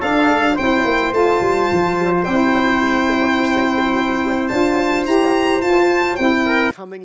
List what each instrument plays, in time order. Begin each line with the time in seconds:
0.00 saxophone D4, tuba D4, trumpet A4, violin F5
0.55 tuba C4, saxophone E4, trumpet C5, violin G5
0.84 tuba A#3
1.12 tuba A3, saxophone F4, violin A5
1.40 tuba G3
1.71 tuba F3
2.23 tuba C4, saxophone E4, violin G5
4.47 tuba D4, saxophone F4, violin A5
5.05 tuba E4, saxophone G4, violin A#5
5.61 tuba F4, saxophone F4, violin A5
6.15 tuba C4, saxophone E4, violin G5
6.46 trumpet A#4